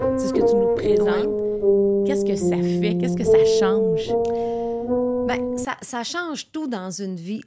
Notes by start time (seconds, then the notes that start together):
0.00 C4
0.40 A#3
0.83 G#3
1.60 G3
2.40 F3
3.24 A3
4.08 A#3
4.86 B3